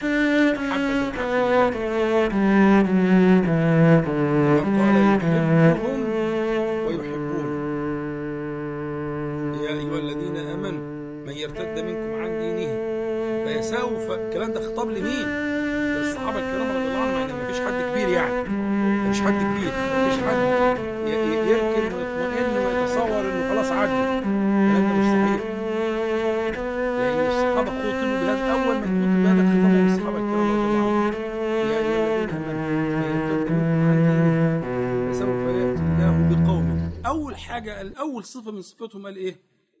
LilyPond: \new Staff \with { instrumentName = "cello" } { \time 4/4 \tempo 4 = 52 d'8 cis'8 b8 a8 g8 fis8 e8 d8 | g8 e8 a4 d2~ | d2 a2~ | a4 d'4 c'4 b4 |
g4 c'8 b8 a4 b4 | c'4 g4 a4 b4 | c'4 fis4 gis4 a4 | dis4 e4 b,4 e,4 | }